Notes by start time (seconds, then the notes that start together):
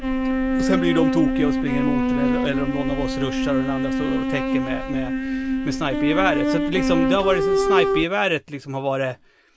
0.00 C4
1.66 B3
2.51 C4
5.91 D4
6.73 C4
7.20 G4